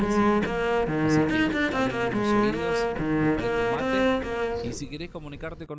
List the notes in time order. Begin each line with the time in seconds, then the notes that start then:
0.00 G#3
0.45 A#3
0.87 D#3
1.29 D#4
1.52 D4
1.72 C4
1.90 A#3
2.13 G#3
2.53 A#3
2.98 D#3
3.39 A#3
3.79 C4
4.23 A#3